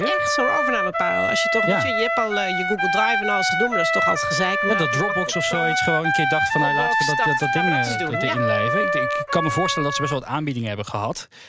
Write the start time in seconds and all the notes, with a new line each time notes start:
0.00 D5
0.92 E5
2.30 F#5
2.77 G5
3.22 F#5
3.71 E5
4.15 D5
5.31 E5
5.53 F#5
6.03 G5
6.49 A5
7.40 G5
7.86 F#5
8.12 E5
8.35 D5
9.27 C#5